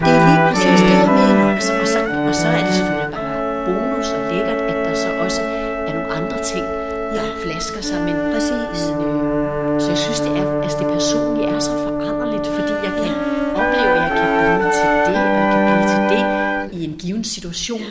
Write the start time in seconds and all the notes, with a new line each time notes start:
0.00 E3 E4 G4 B4
0.52 F#3 D4 A4 D5
1.05 G3 B4 E5
1.56 A3 C#4 A4
2.05 D3 D4 F#5
2.38 E3
2.61 F#3
2.88 D3
3.11 A3 C#4 E5
7.80 D4 F#5
8.87 D3
12.51 D4
13.05 C#4
13.56 B3 B4 G5
14.07 C#4 E4 A4
14.60 D4 F#5
15.12 G3 B4 G5